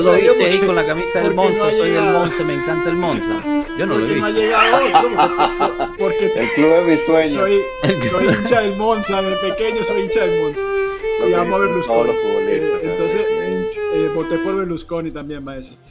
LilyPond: \new Staff \with { instrumentName = "violin" } { \time 4/4 \tempo 4 = 131 a'4 g'8 a'8 ais'4 a'4 | g'4 f'2 e'8 d'8 | e'2 f'2~ | f'4 a'4 ais'2 |
c''2.~ c''8 d''16 e''16 | d''4 ais'4 a'4 g'4 | a'4 b'4 a'4. gis'8 | a'2 gis'4 e'4 | }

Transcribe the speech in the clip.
lo viste ahí con la camisa del Monza, no soy del Monza, me encanta el Monza. Yo no porque lo he visto. no ha llegado otro, porque, porque, el club de mis sueños. Soy, soy hincha del Monza, desde pequeño soy hincha del Monza. Lo y amo a Berlusconi. Eh, entonces, eh, voté por Berlusconi también, decir.